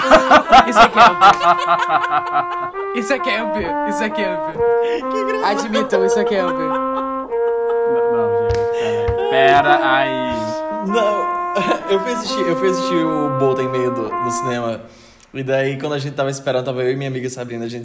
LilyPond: \new Staff \with { instrumentName = "trombone" } { \time 4/4 \tempo 4 = 132 c'4 e'4 f'2~ | f'2 g'4 f'8 dis'8 | d'4 dis'4 ais4 c'4 | cis'8 c'8 ais4 c'2 |
ais1~ | ais4 dis'2. | f'2 e'4 c'4~ | c'2. f'4 | }